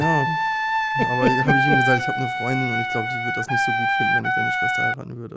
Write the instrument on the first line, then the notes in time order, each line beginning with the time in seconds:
trumpet
0.00 A5
1.47 G5
1.99 F#5
3.47 G5
4.23 F#5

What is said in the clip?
Ja, aber habe ich ihm gesagt, ich habe eine Freundin und ich glaube, die würde das nicht so gut finden, wenn ich deine Schwester heiraten würde.